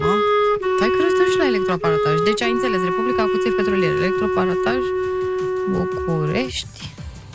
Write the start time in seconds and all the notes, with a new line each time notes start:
0.00 G#4
0.59 F#4
1.79 G#4
2.40 F#4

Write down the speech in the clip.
A? Stai că nu și la electroaparataj. Deci ai înțeles, Republica cu țevi petroliere. Electroaparataj, București.